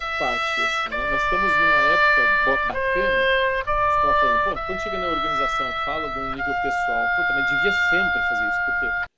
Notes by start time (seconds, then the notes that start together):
0.00 E5
0.90 D5
2.73 C5
3.66 D5
4.55 E5
6.37 F5